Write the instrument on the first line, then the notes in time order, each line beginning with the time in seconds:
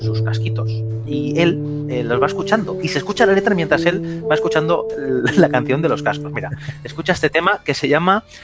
tuba
0.00 A2
1.04 D3
2.11 G3
2.63 F#3
3.17 G3
3.70 E3
4.21 A3
5.28 D3